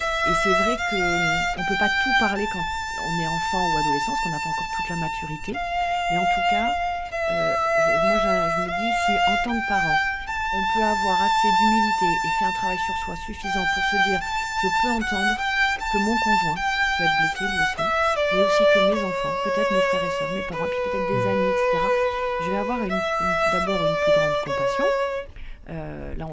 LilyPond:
\new Staff \with { instrumentName = "violin" } { \time 4/4 \tempo 4 = 76 e''4 f''4 g''4 a''4~ | a''2. f''4~ | f''4 e''2 f''4 | g''4 a''2.~ |
a''4 g''4 a''4 fis''8 g''8 | a''4 g''4 fis''8 e''8 d''4 | cis''2 b'2~ | b'4 e''4 d''4 cis''4 | }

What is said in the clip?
Et c'est vrai que hum, on peut pas tout parler quand on est enfant ou adolescent, parce qu'on n'a pas encore toute la maturité. Mais en tout cas, euh, moi, je, je, me dis, si en tant que parent, on peut avoir assez d'humilité et faire un travail sur soi suffisant pour se dire, je peux entendre que mon conjoint peut être blessé lui aussi, mais aussi que mes enfants, peut-être mes frères et sœurs, mes parents, puis peut-être des mmh. amis, etc. Je vais avoir une, d'abord une plus grande compassion. Euh, là, on